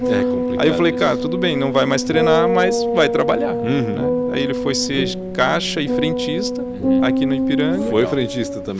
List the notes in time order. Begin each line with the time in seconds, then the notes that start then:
0.00 B3
2.12 A#3
3.98 B3
4.95 F#3
5.86 B3
6.82 C4
7.74 C#4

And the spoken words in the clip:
É complicado. Aí eu falei, isso. cara, tudo bem, não vai mais treinar, mas vai trabalhar. Uhum. Né? Aí ele foi ser caixa e frentista Uhum. aqui no Ipiranga. Foi Legal. frentista também.